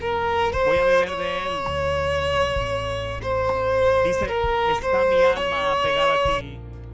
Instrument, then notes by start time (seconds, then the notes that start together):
violin
0.00 A#4
0.52 C5
1.06 C#5
3.22 C5
4.27 A#4
4.82 C5
5.35 C#5